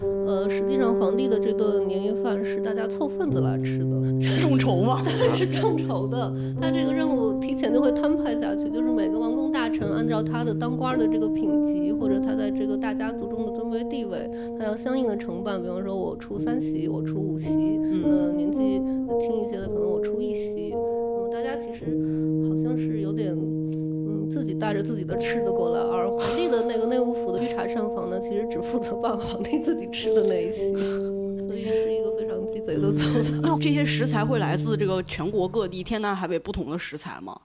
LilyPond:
\new Staff \with { instrumentName = "tuba" } { \time 4/4 \tempo 4 = 55 g2. c4~ | c2 c'4 d'4 | dis'4 dis4 dis'8 d'8 c'4 | ais2. dis4 |
dis'8 d'8 c'8 ais8 gis4 ais4 | dis2. ais4~ | ais2.~ ais8 a8 | g4 a4 d2 | }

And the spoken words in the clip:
呃，实际上皇帝的这顿年夜饭是大家凑份子来吃的，众筹吗？是众筹的。他这个任务提前就会摊派下去，就是每个王公大臣按照他的当官的这个品级，或者他在这个大家族中的尊卑地位，他要相应的承办。比方说，我出三席，我出五席，嗯、呃，年纪轻一些的可能我出一席。那么大家其实好像是有点。嗯，自己带着自己的吃的过来，而皇帝的那个内务府的御茶膳房呢，其实只负责办皇帝自己吃的那一席，所以是一个非常鸡贼的做法。那这些食材会来自这个全国各地天南海北不同的食材吗？